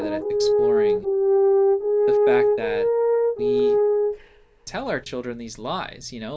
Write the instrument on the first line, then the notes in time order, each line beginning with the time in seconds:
horn
0.00 D#4
0.20 G#4
1.02 G4
1.80 G#4
2.59 A#4
3.36 G#4